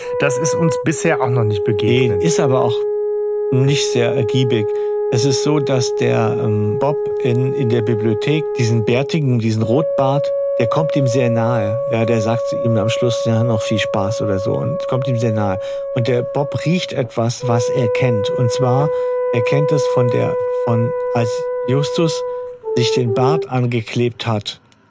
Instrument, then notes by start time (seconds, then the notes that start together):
horn
0.00 B4
0.87 G#4
9.58 C#5
17.40 B4
22.62 A4
23.06 G4